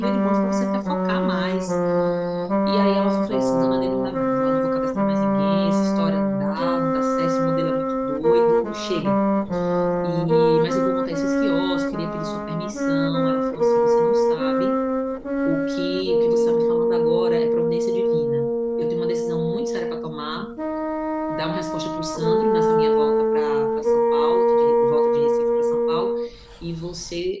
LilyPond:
\new Staff \with { instrumentName = "bassoon" } { \time 4/4 \tempo 4 = 73 g4 fis4 f4 g4 | c4 c'4 g2 | c'2 ais8 gis8 g8 f8~ | f8 ais8 c'8 cis'4 gis4 cis'8 |
c'8 ais4 c'4 cis'4 ais8~ | ais1~ | ais4 dis'2 a4~ | a4 ais2. | }